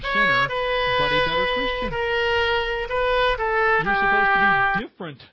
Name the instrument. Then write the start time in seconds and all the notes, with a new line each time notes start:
oboe
0.03 C#5
0.48 B4
1.91 A#4
2.89 B4
3.37 A4
3.84 G4